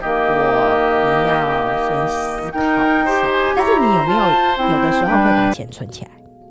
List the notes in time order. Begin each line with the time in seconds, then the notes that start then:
0.00 D#3 A#3 G4 D#5
2.51 D#4 A#4 G5
3.05 G4 C5
3.31 G#5
3.55 E4 C#5 A#5
3.81 C5
4.03 F4 A5
4.57 C4 E4 G5
5.05 G3 D4 B4